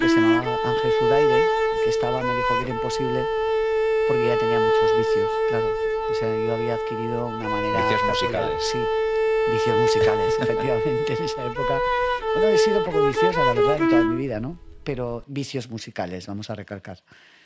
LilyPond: \new Staff \with { instrumentName = "violin" } { \time 4/4 \tempo 4 = 135 e'4 a'2.~ | a'4 b'4 a'2~ | a'1~ | a'1~ |
a'8. b'2 a'4~ a'16~ | a'1~ | a'2 b'4. a'8~ | a'4 gis'8 a'8 b'8 gis'8 e'4 | }